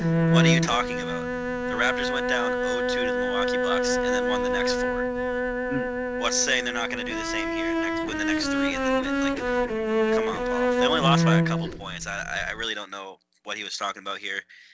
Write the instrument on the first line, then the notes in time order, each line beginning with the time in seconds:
cello
0.00 E3
0.69 B3
7.09 E4
8.10 D#4
8.42 C#4
8.73 C4
9.04 C#4
9.39 B3
9.68 A3
10.36 B3
11.00 E3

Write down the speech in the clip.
What are you talking about? The Raptors went down 0-2 to the Milwaukee Bucks and then won the next four. Mm. What's saying they're not going to do the same here? Next, win the next three and then win. Like, come on, Paul. They only lost by a couple points. I, I really don't know what he was talking about here.